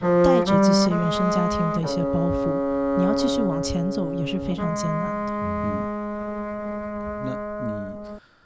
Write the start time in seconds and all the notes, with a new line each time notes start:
0.01 F3
0.45 G3
0.89 G#3
1.82 C#3
4.57 G#3